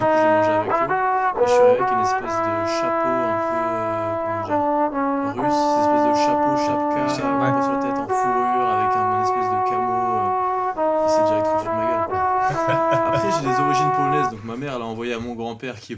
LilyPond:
\new Staff \with { instrumentName = "trombone" } { \time 4/4 \tempo 4 = 134 dis'4. e'8 fis'4 b4 | fis'4 e'2.~ | e'2 d'4 cis'4 | d'1 |
cis'2 fis'2~ | fis'1 | dis'2 e'4 fis'4 | e'2 fis'2 | }